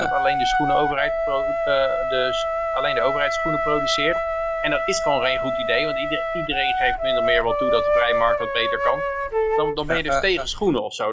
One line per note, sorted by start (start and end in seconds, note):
0.00 0.93 F#5
0.95 6.50 E5
6.50 6.97 F#5
6.97 7.44 E5
7.45 8.37 D5
8.37 9.30 C#5
9.31 9.78 A4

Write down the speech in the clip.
dat alleen de schoenenoverheid pro, eh, dus alleen de overheid schoenen produceert. En dat is gewoon geen goed idee, want ieder, iedereen geeft min of meer wel toe dat de vrije markt dat beter kan. Dan, dan ben je dus eh, tegen schoenen of zo.